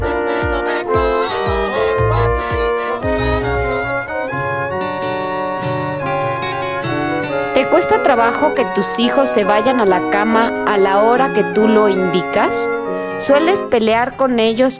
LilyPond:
<<
  \new Staff \with { instrumentName = "trumpet" } { \time 4/4 \tempo 4 = 140 ais'2 c''4 dis''4~ | dis''4 d''2 dis''4 | f''4. fis''8 gis''4 ais''4~ | ais''2 gis''2 |
fis''4 f''2 fis''4 | ais''4 gis''2 fis''4~ | fis''4 f''8 fis''8 gis''4 fis''4 | f''2 dis''2 | }
  \new Staff \with { instrumentName = "horn" } { \time 4/4 f'2. ais'4 | c''4 ais'2 gis'4~ | gis'4 cis''8 c''8 cis''2~ | cis''1 |
a'8 b'8 cis''2~ cis''8 b'8 | cis''8 ais'8 dis''4 cis''8 b'8 ais'4 | gis'1~ | gis'4 ais'2 gis'8 fis'8 | }
  \new Staff \with { instrumentName = "trombone" } { \time 4/4 d'2 c'4 g'4 | f'2. dis'4 | cis'8 c'8 cis'8 dis'8 f'4 fis'4~ | fis'2 f'2 |
fis'4 gis'2 cis'4 | fis'2 f'4 fis'4 | dis'4 cis'2 dis'4 | cis'2. c'4 | }
  \new Staff \with { instrumentName = "tuba" } { \time 4/4 ais2 a4 g4 | a4 ais2 c'4 | cis'2 cis4 fis4~ | fis2 cis'2 |
d'4 cis'4. b8 ais8 gis8 | fis4 b4 cis'4 dis'4 | c'4 cis'4 f4 c'4 | cis'4 ais4 fis4 gis4 | }
>>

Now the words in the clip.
un mundo mejor ¿Te cuesta trabajo que tus hijos se vayan a la cama a la hora que tú lo indicas? ¿Sueles pelear con ellos